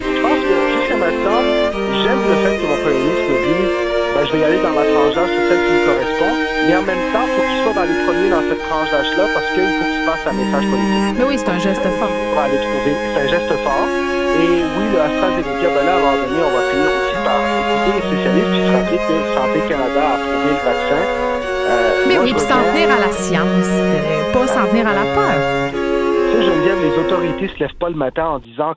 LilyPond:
<<
  \new Staff \with { instrumentName = "violin" } { \time 4/4 \tempo 4 = 70 c''4. d''8 dis''2 | d''4 dis''4 f''4 g''4 | gis''2 g''2 | ais''4 gis''2.~ |
gis''2 f''4 fis''4 | f''4 dis''2 f''4~ | f''4 fis''4 f''4 dis''4~ | dis''4 f''4 cis''2 | }
  \new Staff \with { instrumentName = "violin" } { \time 4/4 g'4 f'4 ais'4 c''4~ | c''8 ais'4 a'8 ais'2 | c''4 ais'2.~ | ais'4 c''2. |
cis''4 dis''4 cis''2~ | cis''2 c''4 cis''4~ | cis''1 | c''4 cis''4 gis'4 ais'4 | }
  \new Staff \with { instrumentName = "viola" } { \time 4/4 dis'8 d'8 c'4 g'4 f'4~ | f'4 dis'4 f'4 dis'4~ | dis'4 f'4 dis'2~ | dis'1 |
f'4 dis'4 gis'4 fis'4 | gis'4 ais'4 gis'2~ | gis'4 fis'4 gis'4 ais'4 | gis'2 f'2 | }
  \new Staff \with { instrumentName = "cello" } { \time 4/4 c'8 ais8 a4 g4 a4 | ais4 c'4 d'4 dis'4 | c'4 d'4 dis'2 | g4 gis2. |
cis'4 c'4 cis'4 ais4 | gis4 fis4 gis4 cis'4 | b4 ais4 gis4 fis4 | gis4 cis4 cis'8 c'8 ais8 c'8 | }
>>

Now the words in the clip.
Donc, je pense que jusqu'à maintenant, j'aime le fait que mon premier ministre me dise ben, je vais y aller dans ma tranche d'âge celle qui me correspond, mais en même temps, il faut qu'il soit dans les premiers dans cette tranche d'âge-là parce qu'il faut qu'il passe un message politique. Mais oui, c'est un geste fort. à aller trouver. C'est un geste fort. Et oui, le AstraZeneca, ben là, à un moment donné, on va finir aussi par écouter les spécialistes puis se rappeler que Santé Canada a approuvé le vaccin. Euh, Mais moi, oui, puis s'en tenir à la science, euh, pas s'en tenir à la peur. Tu sais, Geneviève, les autorités se lèvent pas le matin en disant